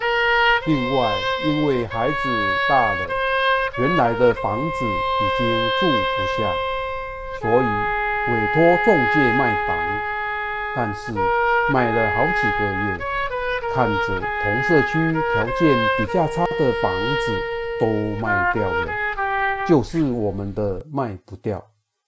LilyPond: \new Staff \with { instrumentName = "oboe" } { \time 4/4 \tempo 4 = 97 ais'4 c''2 cis''4~ | cis''4 c''4 cis''8 ais'8 c''4~ | c''1 | gis'1~ |
gis'2 ais'4 gis'4~ | gis'4 cis''8 b'8 ais'4 gis'4~ | gis'8 ais'8 c''4 ais'2~ | ais'4. f'8 ais'8 gis'8 g'4 | }